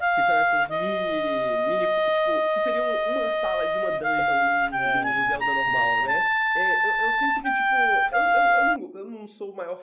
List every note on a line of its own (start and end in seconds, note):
0.00 0.67 F5
0.68 4.02 D#5
4.02 4.69 F5
4.71 5.03 G5
5.03 5.37 G#5
5.40 6.07 A#5
6.07 7.42 A5
7.43 8.11 G5
8.11 8.76 F5